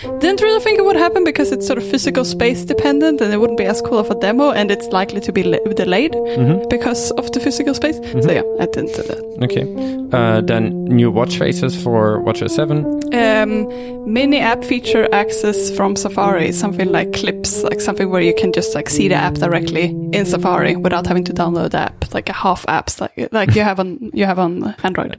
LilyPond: \new Staff \with { instrumentName = "tuba" } { \time 4/4 \tempo 4 = 89 c'8 b8 a4 g4 f4 | a4 ais2. | a4 ais2. | a2 g8 c'8 f4~ |
f2 f'8 e'8 d'8 c'8 | b4 c'8 b8 a4 g4 | f4 g4 gis4 a4 | d4 e4 f2 | }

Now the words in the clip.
Didn't really think it would happen because it's sort of physical space dependent and it wouldn't be as cool of a demo and it's likely to be le- delayed because of the physical space. So yeah, I didn't do that. Okay. Uh, then new watch faces for WatchOS 7. um, mini app feature access from Safari, something like clips, like something where you can just like see the app directly in Safari without having to download the app, like a half apps, like like you have on you have on Android.